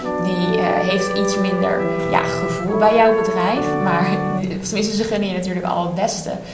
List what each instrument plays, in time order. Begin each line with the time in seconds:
0.00 tuba B3, trombone D4, horn F#4, trumpet D5
0.48 tuba A3
0.88 tuba G3, trombone G4, horn B4
1.35 tuba F#3
1.78 tuba E3, trumpet E5
2.67 tuba A3, trombone E4, horn A4, trumpet C#5
3.55 tuba D3, trombone F#4, trumpet D5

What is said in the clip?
Die uh, heeft iets minder ja, gevoel bij jouw bedrijf. Maar tenminste, ze gunnen je natuurlijk al het beste.